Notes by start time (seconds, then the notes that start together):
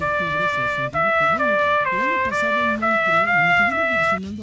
0.00 D5
0.93 E5
1.38 D5
1.85 C5
2.30 D5
2.81 E5
3.26 F5
3.71 E5